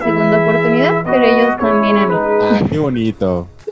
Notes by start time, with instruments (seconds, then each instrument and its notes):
0.00 tuba E3, trombone E4, horn G#4, trumpet E5
1.04 tuba B3, trombone F#4, horn B4, trumpet D#5
1.58 tuba C#4, trombone E4, horn G#4, trumpet C#5
2.09 tuba G#3, trombone D#4, trumpet B4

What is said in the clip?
segunda oportunidad, pero ellos también a mí. Ah, qué bonito.